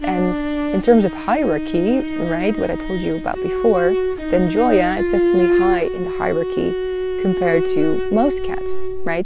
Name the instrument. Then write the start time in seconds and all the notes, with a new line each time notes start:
viola
0.00 D4
0.83 D#4
3.33 F#4
4.17 D#4
4.97 F4
5.82 F#4